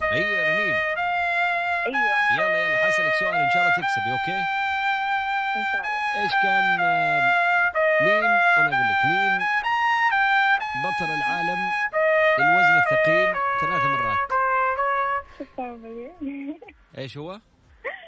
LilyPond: \new Staff \with { instrumentName = "trumpet" } { \time 4/4 \tempo 4 = 126 dis''2 f''2 | gis''4 dis''2 f''4 | g''1~ | g''16 gis''4 g''4 f''4.~ f''16~ |
f''16 dis''4 f''4 g''4. gis''16~ | gis''16 ais''4 g''4 gis''4.~ gis''16~ | gis''4 dis''4 f''4 dis''4 | cis''2 c''4 cis''4 | }